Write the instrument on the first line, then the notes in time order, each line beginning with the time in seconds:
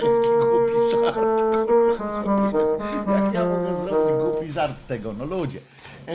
bassoon
0.00 A#3
1.14 A3
1.66 A#3
1.98 G#3
2.24 G3
2.51 D#3
2.78 G#3
3.05 G3
3.32 F3
3.89 D#3